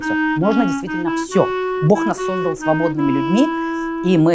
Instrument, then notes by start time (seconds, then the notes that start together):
clarinet
0.00 D#4
0.40 C#4
0.85 D#4
1.04 E4
1.28 F#4
1.91 E4
2.14 F#4
2.57 D#4
2.95 E4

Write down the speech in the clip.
все. Можно действительно все. Бог нас создал свободными людьми, и мы